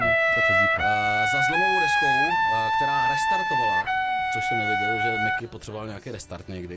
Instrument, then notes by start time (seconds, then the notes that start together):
trumpet
0.00 E5
0.79 F#5
1.53 G#5
2.29 A5
3.86 F#5